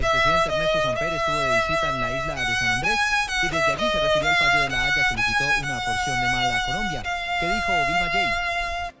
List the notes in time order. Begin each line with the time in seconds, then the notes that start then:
0.02 E5
0.48 D#5
0.95 E5
2.36 F#5
2.83 G#5
3.27 F#5
3.52 E5
3.78 D#5
4.22 F5
4.69 F#5
5.16 G#5
5.62 F#5
7.04 F5